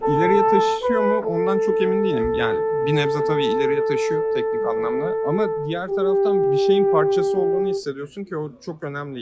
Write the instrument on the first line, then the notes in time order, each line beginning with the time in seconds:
horn
0.01 A4
0.81 B4
1.23 A4
5.87 G4